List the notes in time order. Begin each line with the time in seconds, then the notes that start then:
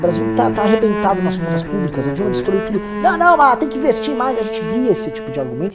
0.04 A2
0.56 A3
0.82 G#3
1.11 F#3
1.38 E3
1.66 D3
1.92 C#3
2.17 B2
2.44 A3
2.74 G#3
3.28 A3